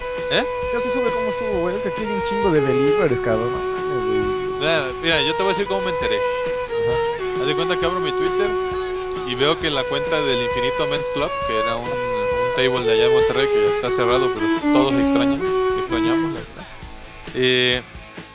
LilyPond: \new Staff \with { instrumentName = "violin" } { \time 4/4 \tempo 4 = 117 b'1 | ais'4 gis'4 fis'2~ | fis'2 ais'4 b'4~ | b'4 ais'4 fis'2~ |
fis'2. b'4~ | b'2 cis''4 b'4~ | b'4 a'4 gis'4 fis'4 | e'8 d'8 cis'4 fis'4 e'4 | }